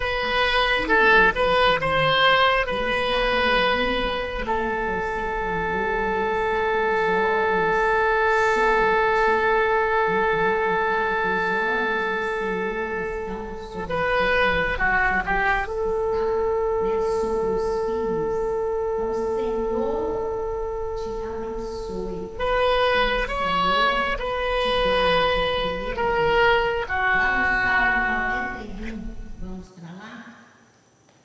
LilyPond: \new Staff \with { instrumentName = "oboe" } { \time 4/4 \tempo 4 = 67 b'4 a'8 b'8 c''4 b'4~ | b'4 a'2.~ | a'1~ | a'2.~ a'8 b'8~ |
b'8 fis'8 g'8 a'2~ a'8~ | a'1~ | a'4 b'4 cis''4 b'4~ | b'4 ais'4 fis'2 | }